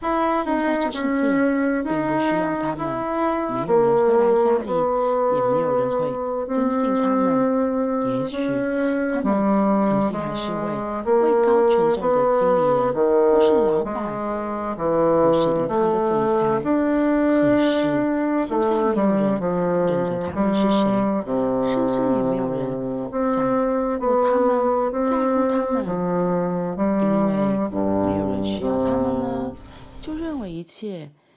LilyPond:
\new Staff \with { instrumentName = "bassoon" } { \time 4/4 \tempo 4 = 65 e'8 dis'8 cis'4 dis'4 e'4 | ais4 b2 c'4~ | c'4 cis'4 g4 gis4 | ais4 b4 dis4 gis4 |
e4 a4 d'2 | a8 g8 f4 g4 c4~ | c4 c'4 b4 c'4 | f4 g4 g,4 c4 | }